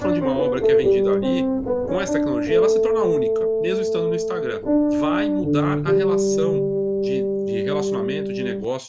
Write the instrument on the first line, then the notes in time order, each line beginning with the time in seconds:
tuba
0.00 D4
0.20 C4
0.38 B3
0.61 A3
0.83 G3
1.21 C4
1.66 B3
1.87 C#4
2.07 D4
2.47 A3
4.65 D4
5.42 D3
5.86 G3